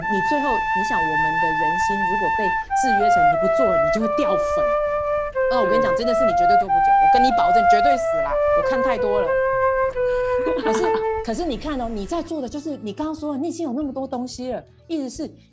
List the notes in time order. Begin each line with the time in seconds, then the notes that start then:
0.00 A5
2.69 G5
2.99 F5
3.32 E5
3.99 D5
5.34 C5
6.00 E5
6.30 F5
6.67 G5
7.30 F5
7.95 E5
8.29 D5
8.62 C5
8.95 B4
9.26 C5
9.94 B4
10.62 A4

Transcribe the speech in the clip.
你你最后你想我们的人心如果被制约成你不做你就会掉粉。那我跟你讲这件事你绝对做不久，我跟你保证绝对死啦！我看太多了。可是，可是你看哦，你在做的就是你刚刚说的，你已经有那么多东西了，意思是